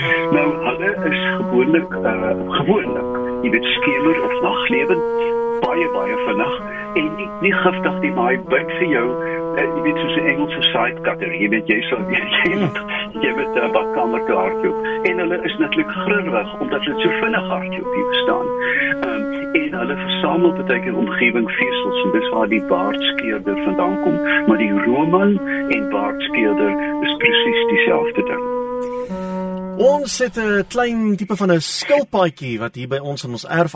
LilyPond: \new Staff \with { instrumentName = "bassoon" } { \time 4/4 \tempo 4 = 64 e4 fis4 fis,4 b,4 | b4 ais4 b4 gis4 | fis4 e2.~ | e8. fis16 gis4 a2~ |
a8 gis8 fis8 gis8 a8 fis8 b4 | cis'4 fis2 b4 | cis'4 d'2 cis'4 | d'4 ais4 b4 fis4 | }